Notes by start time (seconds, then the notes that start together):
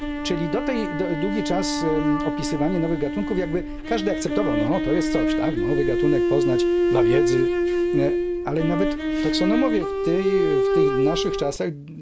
0.00 D4
3.84 D#4
4.29 D4
4.71 D#4
5.55 F4
8.58 D4
8.97 D#4
9.80 G4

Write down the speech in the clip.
Czyli do tej do, długi czas em, opisywanie nowych gatunków, jakby każdy akceptował, no to jest coś, tak? Nowy gatunek poznać dla wiedzy. E, ale nawet taksonomowie w, tej, w tych naszych czasach